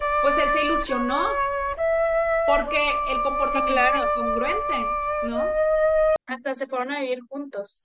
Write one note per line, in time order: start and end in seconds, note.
0.00 0.85 D5
0.87 1.76 C#5
1.76 2.65 E5
2.66 5.30 D5
5.31 6.16 D#5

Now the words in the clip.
pues él se ilusionó porque el comportamiento era incongruente, ¿no? Hasta se fueron a vivir juntos.